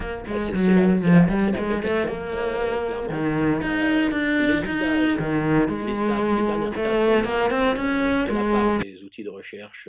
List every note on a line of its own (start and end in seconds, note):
0.00 0.24 A#3
0.27 0.52 G#3
0.53 1.02 F#3
1.02 1.27 F3
1.28 1.54 G3
1.56 1.82 G#3
1.82 2.07 A3
2.07 3.09 A#3
3.09 3.61 D#3
3.61 4.11 D#4
4.11 4.63 D4
4.65 5.17 D#4
5.19 5.68 D#3
5.68 6.71 G#3
6.76 7.24 A3
7.24 7.50 A#3
7.50 7.75 C4
7.75 8.27 C#4
8.29 8.80 G#3